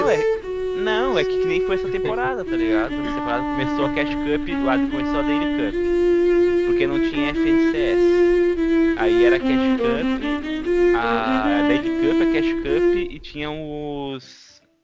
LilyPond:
\new Staff \with { instrumentName = "viola" } { \time 4/4 \tempo 4 = 147 a'4 fis'2.~ | fis'2 e'4 d'4~ | d'2. cis'4 | d'2 f'2~ |
f'4 e'8 d'8 e'4 f'4~ | f'4 e'4 f'4 c'4 | ais8 c'8 d'8 dis'8 f'4 ais8 c'8 | d'4 e'2 f'4 | }